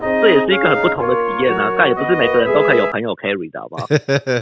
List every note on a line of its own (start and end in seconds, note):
0.00 0.48 C4
0.00 0.49 D#4
0.00 0.98 G#4
0.00 0.49 D#5
0.48 0.96 C#4
0.48 0.74 C#4
0.48 0.99 F5
0.74 0.98 D#4
0.98 1.47 A#3
0.98 1.47 F4
0.98 1.98 A#4
0.98 1.95 C#5
1.47 1.96 F#3
1.47 2.44 F#4
1.95 2.21 B3
1.95 2.92 B4
1.95 2.44 D#5
2.21 2.45 A#3
2.44 2.92 G#3
2.44 2.92 G#4
2.44 2.92 E5